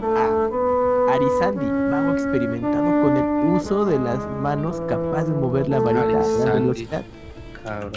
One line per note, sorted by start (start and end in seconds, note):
0.00 0.49 A3
0.49 1.53 B3
1.54 2.57 C#4
2.61 3.63 D4
3.63 4.66 G#3
4.66 5.68 E3
5.68 6.71 A3